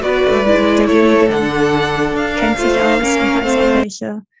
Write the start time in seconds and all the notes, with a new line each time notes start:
0.00 B3 F#4 B4 D5
0.24 A3
0.45 G#3 E4
0.86 A3 A4 C#5
1.27 D3 D4 F#5
2.13 D4 F5
2.33 A#4
2.56 A3 F4 C5
2.81 D#4
3.01 A#3 C#4 A#4
3.42 A3 C4 C5